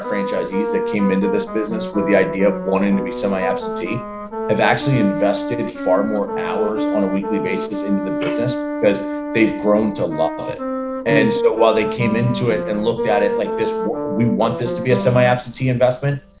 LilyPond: \new Staff \with { instrumentName = "bassoon" } { \time 4/4 \tempo 4 = 125 b4 ais4 b8 ais8 gis8 fis8 | e4 fis4 b,4 b8 a8 | gis4 a4 d'2 | cis'4 a4 d'4 a4 |
d'1~ | d'4 dis'4 c'4 ais4 | a4 g4 f4 ais4 | a4 d4 e8 f8 g4 | }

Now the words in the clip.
franchisees that came into this business with the idea of wanting to be semi-absentee have actually invested far more hours on a weekly basis into the business because they've grown to love it. And so while they came into it and looked at it like this, we want this to be a semi absentee investment,